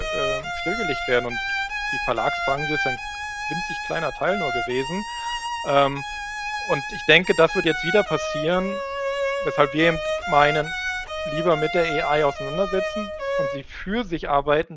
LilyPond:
\new Staff \with { instrumentName = "violin" } { \time 4/4 \tempo 4 = 141 dis''4 f''2 g''4 | gis''4 f''4 g''4 gis''4~ | gis''2 f''4 ais''4~ | ais''2 gis''2~ |
gis''4 ais''8 gis''8 fis''4 dis''4 | cis''2. dis''4 | f''4 fis''4 dis''4 f''4~ | f''4 dis''2 cis''4 | }